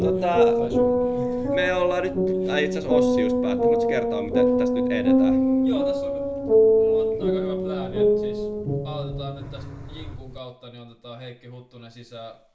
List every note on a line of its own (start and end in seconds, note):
0.00 0.34 F#3
0.34 0.70 A#3
0.73 1.44 B3
1.44 2.14 C#4
2.14 2.87 F#3
2.88 3.58 B3
3.58 4.30 A#3
4.33 5.04 B3
5.04 5.75 C4
5.75 6.47 C#4
6.47 7.20 A3
7.21 7.93 F#3
7.94 8.66 G#3
8.66 9.38 C#3